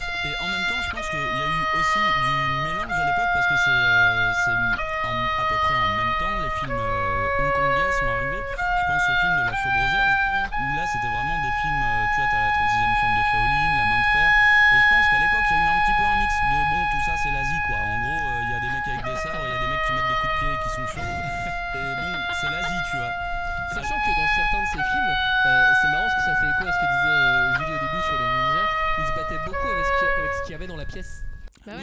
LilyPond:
\new Staff \with { instrumentName = "oboe" } { \time 4/4 \tempo 4 = 63 f''4 dis''2 f''4~ | f''4 dis''2 cis''4~ | cis''4 f''4 g''4 gis''4~ | gis''1~ |
gis''1 | dis''2 f''2~ | f''4 gis''4 fis''2 | f''4 dis''2 cis''4 | }